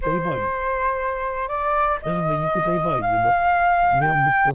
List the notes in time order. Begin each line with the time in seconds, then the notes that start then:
0.01 C5
1.48 D5
2.02 D#5
3.01 F5
4.00 G5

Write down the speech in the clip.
tej wojny. Też w wyniku tej wojny, bo miał być to